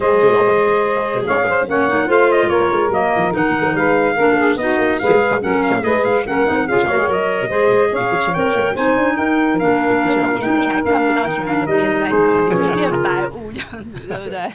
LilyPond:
<<
  \new Staff \with { instrumentName = "trumpet" } { \time 4/4 \tempo 4 = 144 dis''2. f''4 | fis''4 f''8 dis''8 cis''4 dis''4 | fis''4 f''2 dis''4 | f''4 fis''8 f''8 dis''8 f''8 fis''4 |
f''4 dis''2 f''4 | g''4 gis''4 g''4 f''4~ | f''4 g''4 f''4 g''8 f''8 | dis''4 c''4 cis''4 ais'4 | }
  \new Staff \with { instrumentName = "saxophone" } { \time 4/4 c''2. cis''8 c''8 | cis''4 c''4 ais'2~ | ais'4 b'4 ais'8 gis'8 fis'4 | b'4 ais'4 b'4 ais'4 |
gis'8 cis''4. c''4 cis''4~ | cis''4 c''4 ais'2~ | ais'1~ | ais'4 gis'2. | }
  \new Staff \with { instrumentName = "clarinet" } { \time 4/4 gis'1 | cis'8 dis'8 f'2 ais4 | dis'2 d'4 dis'4 | gis'4 cis'4 gis'4 cis'8 dis'8 |
f'8 fis'16 gis'16 ais'4 gis'2 | ais'4 dis'2 d'4~ | d'4 dis'4 d'4 dis'8 d'8 | dis'2 cis'8 dis'8 f'4 | }
  \new Staff \with { instrumentName = "tuba" } { \time 4/4 gis2. cis'4 | ais4 a4 ais8 gis8 fis8 f8 | dis4 gis4 ais4 b8 ais8 | gis4 fis4 gis4 ais8 c'8 |
cis'8 ais8 fis4 gis4 cis'4 | c'8 ais8 c'8 d'8 dis'4 ais4~ | ais4 dis'4 ais4 dis4 | g4 gis4 f4 cis4 | }
>>